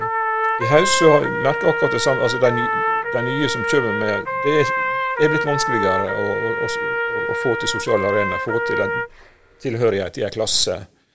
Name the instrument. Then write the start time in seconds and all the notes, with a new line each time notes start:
trumpet
0.00 A4
0.60 C5
1.22 A#4
2.43 A4
3.04 A#4
4.25 C5
5.16 A#4
5.45 A4
6.07 A#4
7.86 C5
8.48 A#4